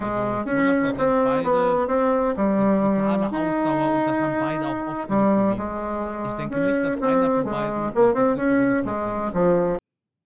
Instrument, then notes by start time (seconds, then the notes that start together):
bassoon
0.00 G#3
0.45 C#4
0.97 C4
1.43 B3
1.87 C4
2.36 G3
3.30 D#4
5.09 G3
5.57 G#3
6.49 C#4
7.00 C4
7.44 G#3
7.95 A#3
8.13 C4
8.36 C#4
8.85 G#3
9.33 F3